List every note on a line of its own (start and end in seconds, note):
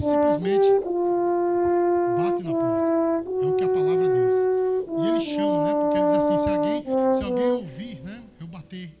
0.00 0.40 D4
0.42 0.82 G4
0.84 2.44 F4
2.44 3.24 E4
3.25 4.86 F#4
4.87 5.25 E4
5.25 6.85 D4
6.85 7.23 C4
7.23 7.63 B3